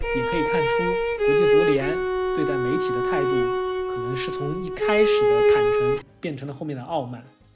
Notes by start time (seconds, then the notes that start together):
0.02 A#4
1.18 G#4
1.81 F#4
4.78 G#4